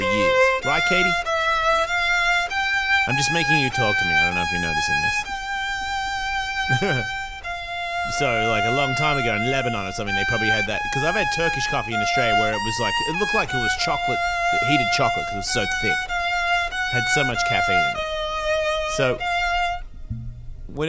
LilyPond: \new Staff \with { instrumentName = "violin" } { \time 4/4 \tempo 4 = 97 c''4 f''4 e''4 f''4 | g''4 gis''4 g''4 gis''4~ | gis''8 g''2.~ g''8 | f''1~ |
f''16 g''4 gis''2 f''8.~ | f''16 ais''4 gis''8 fis''8 f''4.~ f''16~ | f''4 fis''4 f''4 fis''4 | f''4 dis''2 f''4 | }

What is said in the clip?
years, right, Katie? Yep. I'm just making you talk to me. I don't know if you're noticing this. so, like a long time ago in Lebanon or something, they probably had that because I've had Turkish coffee in Australia where it was like it looked like it was chocolate, heated chocolate because it was so thick, had so much caffeine in it. So, when